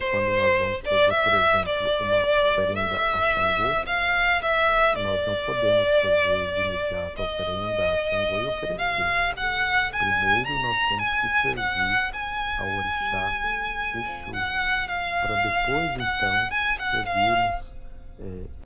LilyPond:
\new Staff \with { instrumentName = "violin" } { \time 4/4 \tempo 4 = 109 c''4. d''8 e''4 d''4~ | d''4 e''2 f''4 | e''4 d''2.~ | d''4 dis''2. |
f''4 fis''4 gis''4 ais''4 | gis''4 fis''4 gis''2~ | gis''2 fis''4 f''4~ | f''4 fis''4 gis''8 fis''8 f''4 | }